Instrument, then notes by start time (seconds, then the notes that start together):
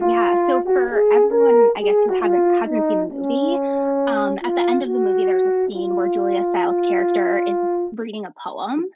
horn
0.00 F4
0.65 F#4
0.91 G#4
1.30 A#4
1.79 G#4
2.09 F#4
2.20 F4
2.64 D#4
3.09 C#4
4.41 F4
4.82 F#4
5.74 F4